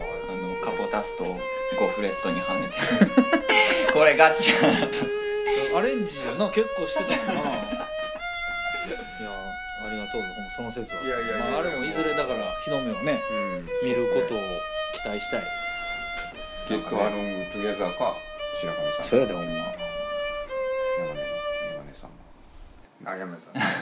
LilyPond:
\new Staff \with { instrumentName = "violin" } { \time 4/4 \tempo 4 = 88 ais'2 c''4 cis''4 | dis''8 cis''8 c''4 ais'4 gis'4~ | gis'4 cis''2 dis''4 | f''4 fis''2. |
e''4 fis''8 e''8 dis''4 cis''4 | b'4 dis''4 f''2 | dis''2. d''4 | dis''4 d''4 c''4 d''4 | }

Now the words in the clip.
あのカポタストを 5フレットにはめて。これガチやなと。アレンジをな結構してたもんな。いやありがとうほんまその説は。いやいやいやまあ、あれもいずれだから日の目をねうん。見ることを期待したい。ゲットアロングトゥゲザーか白神さん。そうやでほんま山根の山根さんのあ山根さん。